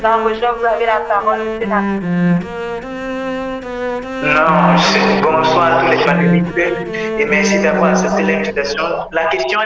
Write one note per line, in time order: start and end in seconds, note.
0.00 0.39 A3
0.39 1.20 A#3
1.20 1.61 A3
1.63 2.02 G3
2.02 2.42 F3
2.42 2.82 A#3
2.82 3.62 C4
3.62 4.02 B3
4.02 4.43 C4
4.46 4.84 F3
4.84 5.25 G3
5.28 6.04 C3
6.04 6.45 F3
6.49 6.86 A#3
6.86 7.27 A3
7.29 7.70 G3
7.71 8.09 F#3
8.09 8.50 G3